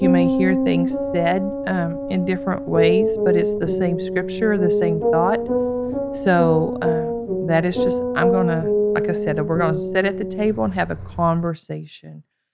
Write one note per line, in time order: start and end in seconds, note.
0.00 0.90 C4
0.90 2.71 C#4
2.74 3.16 A3
3.16 3.61 G#3
3.65 4.55 F#3
4.55 5.00 G#3
5.01 5.46 A#3
5.47 5.92 B3
5.92 6.37 C#4
6.37 6.81 B3
6.81 7.27 A#3
7.27 7.72 F#3
7.75 8.19 B3
8.19 8.61 A#3
8.61 9.52 G#3
9.55 10.46 F#3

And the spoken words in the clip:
you may hear things said um, in different ways, but it's the same scripture, the same thought. So um, that is just, I'm going to, like I said, we're going to sit at the table and have a conversation.